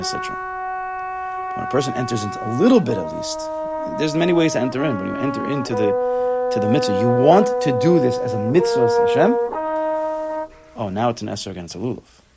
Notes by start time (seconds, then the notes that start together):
0.00 F#4
2.86 D#4
4.76 C#4
5.68 B3
8.56 A#3
9.54 D#4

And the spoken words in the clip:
a citron. But when a person enters into a little bit, at least, there's many ways to enter in. But you enter into the to the mitzvah, you want to do this as a mitzvah, Hashem. Oh, now it's an esrog and it's a lulav.